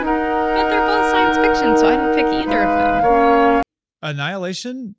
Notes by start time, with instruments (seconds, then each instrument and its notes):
0.00 bassoon D#4, clarinet D#4, oboe A#4, flute F#5
1.24 bassoon D#3
2.46 bassoon G#3, oboe B4, flute F5
3.02 bassoon A#3, oboe C#5
3.08 clarinet C#4